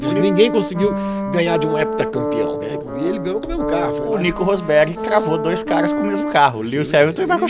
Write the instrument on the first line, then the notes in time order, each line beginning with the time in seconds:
bassoon
0.00 D4
0.74 G3
1.43 A3
2.11 D3
2.85 C#3
3.55 D3
4.21 G#3
4.94 A3
5.64 D4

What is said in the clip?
Não, que ninguém conseguiu ganhar de um heptacampeão. Né? E ele ganhou com o mesmo carro. O lá. Nico Rosberg cravou dois caras com o mesmo carro, o Lewis Hamilton e o Michael